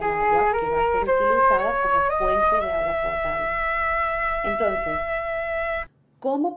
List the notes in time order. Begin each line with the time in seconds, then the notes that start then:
0.00 G#4
0.52 A#4
1.06 C5
1.58 C#5
2.09 D#5
2.60 E5